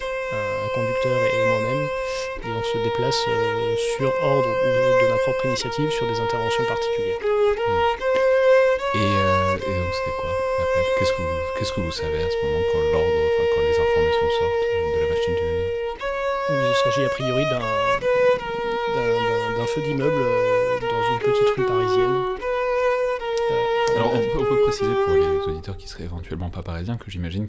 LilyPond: \new Staff \with { instrumentName = "violin" } { \time 4/4 \tempo 4 = 75 c''2. ais'4~ | ais'4 c''2 ais'4~ | ais'4 gis'8 ais'8 c''4 cis''4 | c''2. ais'4~ |
ais'1 | cis''4. dis''8 cis''8 b'8 ais'4~ | ais'4 b'4 ais'8 gis'8 fis'4 | b'4 ais'4. gis'8 g'4 | }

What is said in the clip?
un, conducteur et moi-même, et on se déplace euh, sur ordre ou de ma propre initiative sur des interventions particulières. Hmm. Euh, et, donc c'était quoi l'appel Qu'est-ce que vous qu'est-ce que vous savez à ce moment quand l'ordre, enfin quand les informations sortent de la machine j'imagine Il s'agit a priori d'un d'un feu d'immeuble euh, dans une petite rue parisienne euh, Alors, on peut, préciser pour les auditeurs qui seraient éventuellement pas parisiens que j'imagine